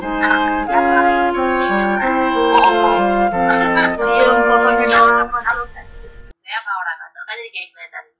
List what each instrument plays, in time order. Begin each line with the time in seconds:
0.00 bassoon G#3, clarinet D#4, oboe C5, flute G#5
0.66 bassoon C#4, clarinet F4, oboe G#4, flute F5
1.33 bassoon C4, oboe C#5, flute G5
1.68 bassoon G3
1.99 bassoon C4, clarinet E4, oboe C5
2.34 bassoon A#3
2.64 bassoon A3, clarinet F4, flute F5
2.97 bassoon G3
3.30 bassoon F3, clarinet C4, oboe A4
3.64 flute D#5
3.96 bassoon A#3, clarinet A#3, oboe F4, flute D5